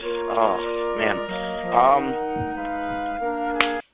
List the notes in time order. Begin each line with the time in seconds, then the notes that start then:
0.00 A#3 F4 A#4 C#5
0.63 D5
0.95 G#3
1.27 F#3 A#3 D#5
1.62 F3
1.91 D#3 D#4 F#5
2.55 G#3 B4 F5
3.19 A#3 D4 A#4
3.54 G#4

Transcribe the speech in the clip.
oh man. Um.